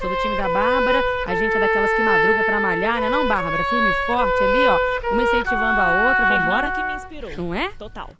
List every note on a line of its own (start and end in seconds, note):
0.00 0.42 C5
0.43 1.27 B4
1.28 2.94 A4
2.94 3.36 B4
3.37 4.17 C#5
4.17 5.00 B4
5.02 5.44 A#4
5.45 7.11 F#4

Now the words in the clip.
Sou do time da Bárbara, a gente é daquelas que madruga para malhar, né? Não, Bárbara, firme e forte ali, ó, uma incentivando a outra, vambora. Fernanda que me inspirou. Não é? Total.